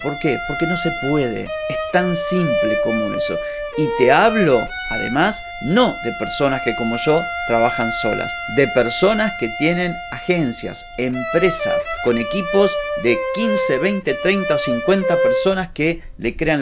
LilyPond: \new Staff \with { instrumentName = "violin" } { \time 4/4 \tempo 4 = 124 f''2. dis''4 | d''2.~ d''8. ais'16~ | ais'8. dis''8 f''8 fis''4 f''4~ f''16~ | f''1~ |
f''1~ | f''2. e''4 | d''8 e''16 f''16 d''2 c''4~ | c''4 d''2 c''4 | }